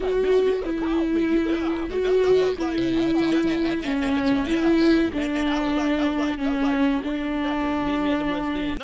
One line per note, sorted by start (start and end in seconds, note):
0.00 0.62 F#4
0.64 1.90 E4
1.90 2.54 F#4
2.58 3.84 E4
3.84 4.47 C#4
4.47 5.10 E4
5.12 6.38 D4
6.38 7.02 C#4
7.03 8.77 D4